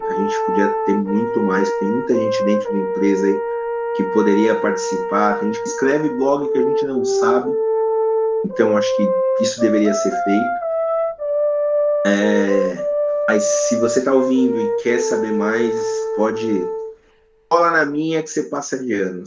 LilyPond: \new Staff \with { instrumentName = "horn" } { \time 4/4 \tempo 4 = 113 a'2 ais'2 | c''4 ais'2.~ | ais'1 | a'4 g'4 a'2 |
c''2 d''8 e''8 f''4 | e''4 d''2 ais'8 c''8 | d''2~ d''8 c''8 ais'4 | a'1 | }